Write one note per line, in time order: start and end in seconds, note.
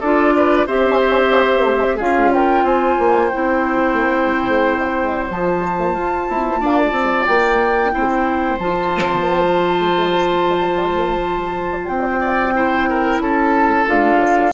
0.00 0.67 D4
0.00 0.66 F4
0.00 0.33 A4
0.00 0.66 D5
0.36 0.66 B4
0.66 1.99 C4
0.66 1.98 G4
0.66 1.96 C5
0.66 1.99 E5
1.96 2.63 C#4
1.96 3.31 F4
1.96 2.29 G#4
1.96 2.32 F5
2.33 2.64 A#4
2.33 2.65 G5
2.63 2.96 C4
2.63 6.60 C5
2.63 3.28 G#5
2.98 3.31 A#3
3.28 5.30 E4
3.28 5.26 G5
3.34 5.30 C4
5.30 5.93 F3
5.30 7.91 F4
5.30 7.26 A5
5.93 6.26 F4
6.29 6.60 E4
6.60 6.92 D4
6.60 7.92 D5
6.92 7.25 C4
7.26 7.93 A#3
7.26 8.58 G5
7.91 8.59 C4
7.91 8.57 E4
7.91 12.20 C5
8.58 11.88 F3
8.58 12.54 F4
8.58 11.87 A5
11.87 13.19 C4
11.87 13.19 G5
12.20 12.53 D5
12.54 13.86 E4
12.54 12.88 C5
12.89 13.22 A#4
13.19 13.85 C#4
13.19 14.52 A4
13.19 13.87 A5
13.86 14.52 D4
13.86 14.52 F4
13.86 14.52 F5